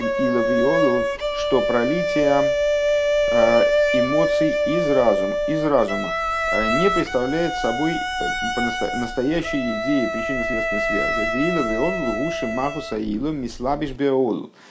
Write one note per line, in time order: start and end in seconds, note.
0.00 1.18 C#5
1.19 5.87 D5
5.87 7.05 E5
7.06 9.41 F#5
9.43 12.96 E5